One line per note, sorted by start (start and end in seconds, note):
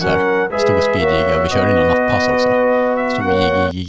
0.00 0.50 F#3
0.00 0.50 C#4
0.00 0.50 A#4
0.00 0.50 F#5
0.50 0.98 G#3
0.50 1.00 G#4
0.50 0.99 B4
0.50 1.49 E5
0.98 1.48 A#3
0.98 3.71 F#4
0.98 1.50 C#5
1.49 3.24 B3
1.49 3.23 B4
1.49 2.96 D#5
2.96 3.20 E5
3.20 3.71 A#3
3.20 3.71 C#5
3.20 3.70 F#5